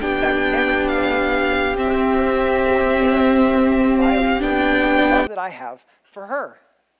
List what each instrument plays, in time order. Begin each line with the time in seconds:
0.00 cello B3, viola D4, violin G4 G5
0.87 violin F5
1.76 viola C4, cello C4, violin E5
4.01 violin F5
4.40 cello B3, viola D4, violin G5